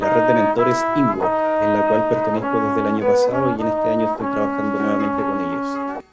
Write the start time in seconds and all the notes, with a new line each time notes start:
0.00 D#4
0.57 E4
1.22 D#4
2.41 C#4
3.00 B3
3.30 C#4
3.58 D#4
4.19 C#4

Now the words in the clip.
la red de mentores InWork, en la cual pertenezco desde el año pasado y en este año estoy trabajando nuevamente con ellos.